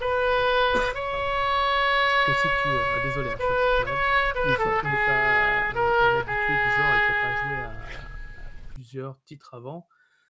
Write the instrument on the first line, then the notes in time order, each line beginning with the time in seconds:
oboe
0.00 B4
0.94 C#5
3.39 B4
3.85 C#5
4.34 B4
4.58 A4
4.84 G#4
5.74 A#4
6.27 G#4